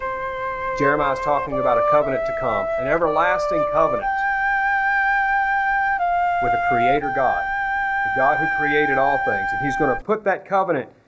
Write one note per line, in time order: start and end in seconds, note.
0.00 1.50 C5
1.50 2.00 D5
2.00 3.00 E5
3.03 4.00 D5
4.00 5.98 G5
5.98 6.98 F5
7.00 10.00 G5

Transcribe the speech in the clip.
Jeremiah is talking about a covenant to come, an everlasting covenant with a creator God, the God who created all things. And he's going to put that covenant